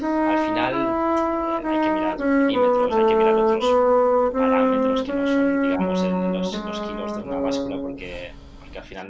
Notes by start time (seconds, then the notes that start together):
0.00 D#4
0.71 E4
1.62 D#4
2.18 C#4
2.52 B3
2.89 A3
3.58 B3
4.32 C4
5.07 C#4
5.78 F#3
6.50 G#3
7.23 C#3